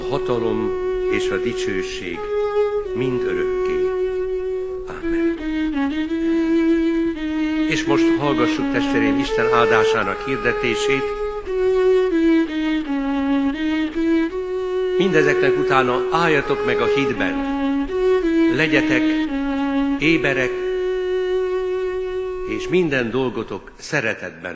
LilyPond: \new Staff \with { instrumentName = "viola" } { \time 4/4 \tempo 4 = 84 fis'2. gis'4 | fis'2. e'8 dis'8 | cis'16 dis'16 e'4. dis'4 e'8 dis'8 | cis'4 a'4 gis'2 |
fis'4 e'8 dis'8 cis'4 dis'8 e'8 | fis'2. gis'4 | cis'4 fis'8 e'8 dis'4 cis'4 | fis'1 | }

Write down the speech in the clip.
hatalom és a dicsőség mind örökké. Ámen. És most hallgassuk testvéreim Isten áldásának hirdetését. Mindezeknek utána álljatok meg a hídben, legyetek éberek, és minden dolgotok szeretetben